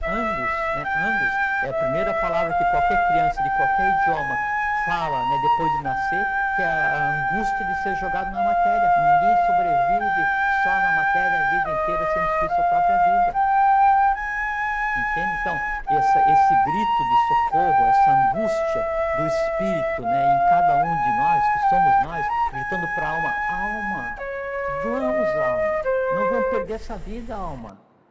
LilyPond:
\new Staff \with { instrumentName = "flute" } { \time 4/4 \tempo 4 = 72 e''4 g''4 e''4 f''4 | g''4 gis''4 ais''4 g''4~ | g''2 f''2 | g''2 dis''4 f''4 |
g''4 gis''2 g''4 | ais''4 g''4 e''2 | f''4 gis''4 g''8 gis''16 ais''16 gis''4~ | gis''4 cis''4 dis''4 c''4 | }